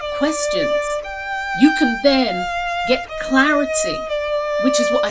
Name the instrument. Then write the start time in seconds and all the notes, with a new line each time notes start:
violin
0.00 D5
1.03 G5
2.04 F5
3.08 D#5
4.09 D5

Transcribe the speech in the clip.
questions, you can then get clarity, which is what I